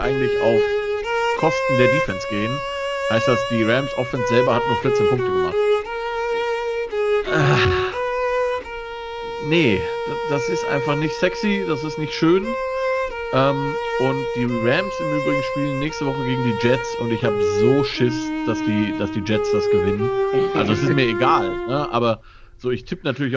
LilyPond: \new Staff \with { instrumentName = "violin" } { \time 4/4 \tempo 4 = 87 gis'4. ais'8 c''4 cis''4~ | cis''2 b'8 ais'8 gis'8 fis'8 | gis'8 ais'4. gis'8 fis'4 b'8~ | b'8 ais'2.~ ais'8~ |
ais'2 c''4 ais'4~ | ais'4 c''2 ais'4~ | ais'4 gis'4 dis'2 | gis'4 g'4 f'2 | }